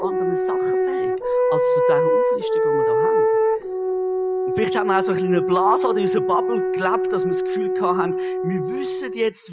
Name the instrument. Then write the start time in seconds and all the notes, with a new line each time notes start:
horn
0.00 F#4
1.20 B4
2.40 A4
3.61 F#4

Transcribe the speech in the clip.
anderen Sachen fähig, als zu dieser Auflistung, die wir da haben. Und vielleicht haben wir auch so ein eine Blase oder in unserer Bubble gelebt, dass wir das Gefühl haben, wir wissen jetzt,